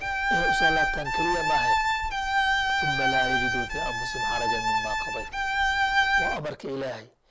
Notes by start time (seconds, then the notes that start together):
0.00 G5
1.05 A5
2.10 G5
3.69 A5
5.32 G5